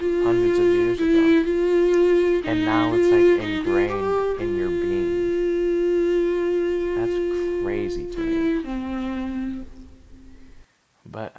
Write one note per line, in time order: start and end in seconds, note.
0.00 0.98 F4
0.98 1.44 E4
1.44 2.42 F4
2.44 2.91 D#4
2.91 3.39 F4
3.40 3.64 D#4
3.64 3.88 F4
3.88 4.37 G4
4.40 8.16 F4
8.16 8.64 E4
8.64 9.61 C4